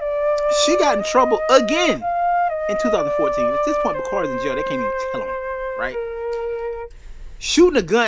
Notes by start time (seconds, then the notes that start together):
0.00 D5
0.98 D#5
2.00 F5
2.49 D#5
2.96 D5
3.93 C5
5.92 A#4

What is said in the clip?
she got in trouble again in 2014. At this point, Bakari's in jail. They can't even tell him, right? shooting a gun